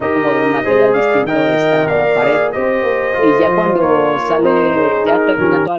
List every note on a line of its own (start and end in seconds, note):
0.00 0.63 D#4
0.00 0.64 G4
0.00 0.64 A#4
0.00 0.93 D#5
0.64 1.23 G#3
0.64 1.27 G#4
0.64 0.94 C5
0.93 1.26 D5
0.93 1.24 F5
1.23 1.86 D#3
1.23 2.21 A#4
1.23 1.89 D#5
1.23 1.87 G5
1.87 2.54 A#3
1.87 2.52 D5
1.87 2.51 F5
2.21 2.53 G#4
2.52 2.82 C4
2.52 3.13 G4
2.52 4.11 C5
2.52 3.78 D#5
2.82 3.14 A#3
3.13 3.46 A3
3.13 4.39 F4
3.46 3.77 F3
3.80 4.42 A#3
3.80 4.43 C#5
4.12 4.72 A#4
4.42 4.74 C4
4.42 5.37 D#4
4.42 5.06 C5
4.72 5.03 C#4
4.72 5.35 G#4
5.03 5.35 D#4
5.03 5.68 A#4
5.37 5.68 D#3
5.37 5.68 C#4
5.37 5.68 G4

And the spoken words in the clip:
ve como de un material distinto esta pared y ya cuando sale ya termina toda